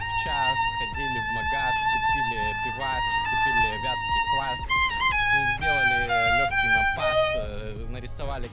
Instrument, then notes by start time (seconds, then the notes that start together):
violin
0.00 A#5
0.94 A5
2.79 A#5
3.25 A5
3.71 A#5
4.69 C6
4.90 A#5
5.00 C6
5.11 G#5
5.61 G5
6.08 F5
6.50 G5
6.99 D#5